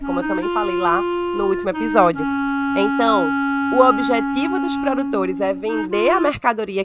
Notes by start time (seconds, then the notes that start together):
0.01 C#4
0.20 D#4
0.41 F4
1.71 D#4
2.11 C#4
5.65 D#4
5.89 F4